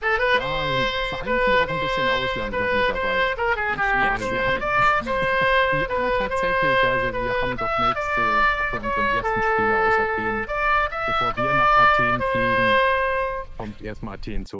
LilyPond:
\new Staff \with { instrumentName = "oboe" } { \time 4/4 \tempo 4 = 143 a'8 b'8 c''2 b'4 | c''2 b'4 c''4 | ais'8 gis'8 g'4 c''4 d''4 | c''2 b'4 c''4~ |
c''4 b'4 e''4 d''4~ | d''4 cis''4 a'2~ | a'4 d''4 e''4 d''4~ | d''4 c''2. | }